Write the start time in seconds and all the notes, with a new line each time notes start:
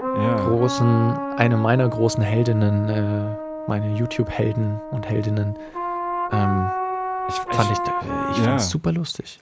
0.00 C4
0.56 C#4
1.71 D#4
5.73 F4
6.31 F#4
7.46 F4
8.05 C#4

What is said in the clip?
Ja. großen, eine meiner großen Heldinnen, äh, meine YouTube-Helden und Heldinnen, ähm, Ich, fand ich, ich, äh, ich ja. super lustig.